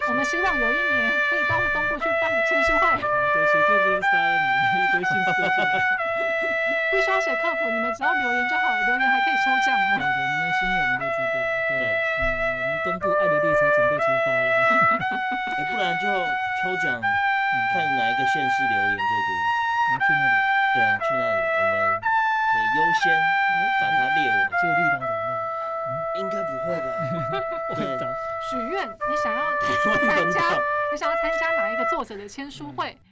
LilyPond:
\new Staff \with { instrumentName = "trumpet" } { \time 4/4 \tempo 4 = 60 d''2 e''4 d''4 | g''4 fis''4 e''2 | fis''4 g''4 fis''4 e''4~ | e''4 d''4 e''4 fis''4~ |
fis''4 g''2 ais''4 | g''4 e''4 a''4 g''4~ | g''8 f''8 e''2.~ | e''4 d''2 e''4 | }